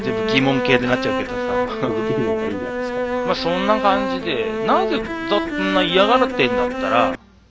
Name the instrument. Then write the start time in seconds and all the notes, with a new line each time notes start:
cello
0.00 A3
0.40 B3
0.83 C4
1.26 B3
1.68 A3
2.51 B3
3.36 C4
4.20 A3
5.06 E4
5.49 D4
5.88 C4
6.30 B3
6.71 C4